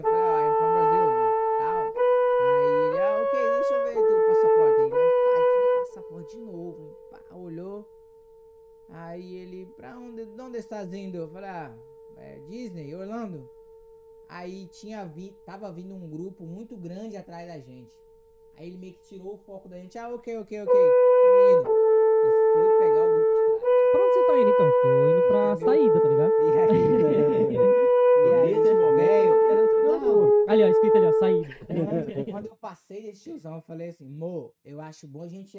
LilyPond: \new Staff \with { instrumentName = "horn" } { \time 4/4 \tempo 4 = 61 a'2 b'4 cis''4 | a'4 b'4 a'2~ | a'1~ | a'1~ |
a'1~ | a'4 b'4 a'2 | b'2 a'2 | b'4 a'4. gis'8 a'4 | }